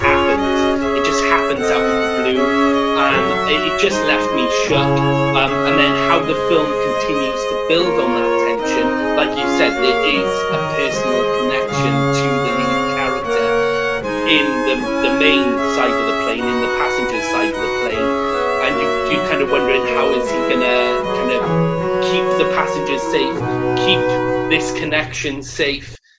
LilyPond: <<
  \new Staff \with { instrumentName = "violin" } { \time 4/4 \tempo 4 = 77 cis''8 dis''8 e''4 fis''4 e''8 dis''8 | e''4 dis''4 cis''4 e''4 | dis''2 cis''4 dis''4 | f''4 dis''2 f''4~ |
f''4 fis''4 gis''2 | e''4 fis''4 gis''8 fis''8 e''4~ | e''4 dis''4 e''4 dis''8 cis''8~ | cis''2 b'2 | }
  \new Staff \with { instrumentName = "saxophone" } { \time 4/4 gis'4 cis''4 dis''4 cis''4~ | cis''4 c''4 gis'4 cis''4 | c''2 ais'4. gis'8~ | gis'8 cis''4. c''4 cis''4~ |
cis''2 c''4 cis''4~ | cis''4 b'2 cis''4~ | cis''4 b'2.~ | b'4 ais'4 fis'2 | }
  \new Staff \with { instrumentName = "clarinet" } { \time 4/4 f'8 fis'8 gis'4 a'4 gis'4 | a'8 fis'8 dis'8 e'16 gis'16 e'4 gis'4~ | gis'2 f'4 dis'4 | f'8 fis'16 gis'16 ais'4 gis'2~ |
gis'4 ais'4 dis'4 e'8 fis'8 | gis'4 fis'4 e'8 fis'8 gis'4 | fis'2 e'8 fis'8 gis'4 | fis'4. e'8 dis'2 | }
  \new Staff \with { instrumentName = "double bass" } { \time 4/4 cis'2 c'4 cis'4 | fis4 gis4 cis4 cis'4 | gis2 ais4 c'4 | cis'8 ais8 fis8 dis8 gis4 cis4 |
c'4 ais4 gis4 cis'4~ | cis'4 dis'4 e'8 dis'8 cis'8 b8 | ais8 fis8 b8 ais8 gis4 fis8 e8 | fis2 b,2 | }
>>